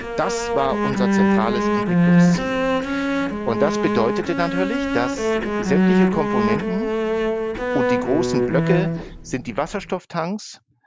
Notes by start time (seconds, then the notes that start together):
0.00 A#3
0.70 G#3
0.95 G3
1.42 G#3
1.87 F3
2.37 C4
2.83 C#4
3.29 G#3
4.24 C#4
5.17 A3
5.44 G#3
5.65 F#3
6.12 G#3
6.60 A3
7.57 B3
8.03 B2
8.49 E3